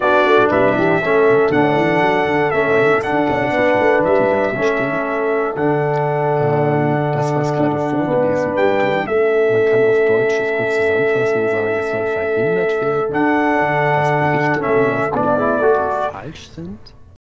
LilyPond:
<<
  \new Staff \with { instrumentName = "trumpet" } { \time 4/4 \tempo 4 = 119 d''4 e''2 fis''4~ | fis''4 e''4 fis''2 | e''2. fis''4~ | fis''1~ |
fis''4 g''4 e''2~ | e''1~ | e''2 fis''2~ | fis''4 e''4 d''2 | }
  \new Staff \with { instrumentName = "horn" } { \time 4/4 fis'4 b'8 g'8 a'2~ | a'2. b'4~ | b'4 a'2.~ | a'1 |
b'2 a'2~ | a'1~ | a'1~ | a'2~ a'8 gis'8 a'4 | }
  \new Staff \with { instrumentName = "trombone" } { \time 4/4 d'2 cis'4 d'4~ | d'4 cis'4 d'2~ | d'4 cis'2 d'4~ | d'1~ |
d'2 cis'2~ | cis'1~ | cis'2 d'2~ | d'4 cis'4 d'8 e'8 fis'4 | }
  \new Staff \with { instrumentName = "tuba" } { \time 4/4 b8 a8 g8 e8 a4 d8 e8 | fis8 d8 a4 d'8 cis'8 b8 a8 | g4 a2 d4~ | d2. d'4 |
b4 g4 a2~ | a1~ | a2 d'4 d4~ | d4 a4 b4 a4 | }
>>